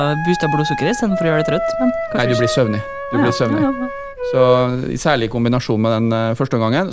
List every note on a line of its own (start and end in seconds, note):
0.00 1.03 G#5
1.08 2.08 E5
2.08 2.59 D#5
2.62 4.16 C#5
4.16 4.68 B4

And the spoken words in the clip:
boosta blodsukkeret istedenfor å gjøre det trøtt. Men Nei, du blir søvnig. Du blir søvnig. Så Særlig i kombinasjon med den eh, første gangen.